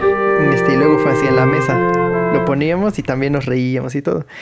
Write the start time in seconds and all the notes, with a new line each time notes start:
0.00 G3 G4 A#4 D5
0.40 F3
0.82 D#3 C5
1.27 C3
1.68 F3 F4 A4
2.12 E4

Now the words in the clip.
Y Este, y luego fue así en la mesa. Lo poníamos y también nos reíamos y todo.